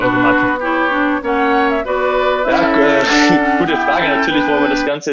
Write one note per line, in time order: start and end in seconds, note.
0.00 1.21 B3
0.00 0.57 D4
0.00 0.59 F#4
0.00 0.59 B4
0.59 0.90 E4
0.59 1.20 G4
0.59 1.24 C#5
0.90 1.21 D4
1.21 1.83 A#3
1.21 1.83 C#4
1.21 1.84 C#5
1.21 1.70 F#5
1.70 1.85 E5
1.84 2.45 B3
1.84 2.44 F#4
1.84 2.60 B4
1.84 2.43 D5
2.43 3.06 C#4
2.43 3.05 E4
2.43 3.05 E5
2.60 3.65 A4
3.06 3.36 D4
3.06 3.67 D4
3.06 3.67 F#5
3.36 3.67 C#4
3.65 3.98 B3
3.65 4.28 E4
3.65 3.96 G4
3.65 4.88 G5
3.99 4.29 C#4
3.99 4.29 A4
4.29 4.88 B3
4.29 4.88 D4
4.29 4.88 B4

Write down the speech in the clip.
eure Marke? Ja, äh, gute Frage. Natürlich wollen wir das Ganze